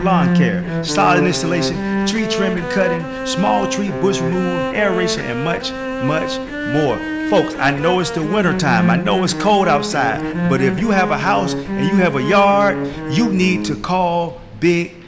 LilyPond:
\new Staff \with { instrumentName = "cello" } { \time 4/4 \tempo 4 = 139 f4. e8 d4 c4 | g4 a4 b4 c'4~ | c'4 c4 c'4 a4 | ais4 c'2 d'4 |
dis'4. cis'8 b8 ais8 gis8 fis8 | f4 fis8 dis8 gis4 cis8 dis8 | f8 fis8 gis4 cis4 g4 | gis4 cis4 dis4 gis,4 | }